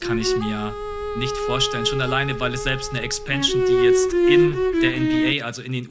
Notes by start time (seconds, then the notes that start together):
0.02 F4
0.21 F#4
0.40 G#4
3.30 C#4
3.48 F#4
4.11 F4
4.53 F#4
4.73 E4
4.94 D#4